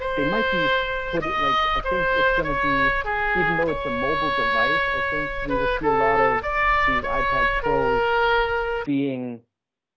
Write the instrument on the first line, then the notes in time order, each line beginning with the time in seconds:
oboe
0.00 C5
1.21 D#5
1.84 C5
2.43 C#5
3.04 G#4
3.67 C#5
5.49 B4
5.82 A4
6.42 D5
7.02 C#5
7.62 A#4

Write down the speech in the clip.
They might be put it like I think it's gonna be even though it's a mobile device. I think we will see a lot of these iPad Pros being